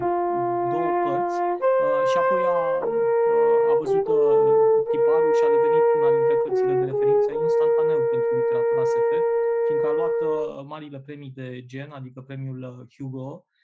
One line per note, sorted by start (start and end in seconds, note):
0.00 1.60 F4
1.60 2.82 C5
2.83 3.84 A#4
3.84 4.05 G4
4.06 4.86 A4
4.86 6.48 A#4
6.48 6.89 F#4
6.89 7.30 G#4
7.31 10.55 A#4